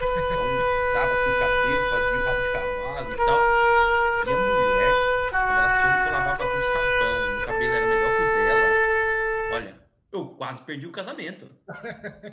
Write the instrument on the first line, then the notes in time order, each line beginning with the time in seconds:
oboe
0.00 B4
3.18 A#4
4.26 B4
5.32 F#4
6.39 B4
7.48 A4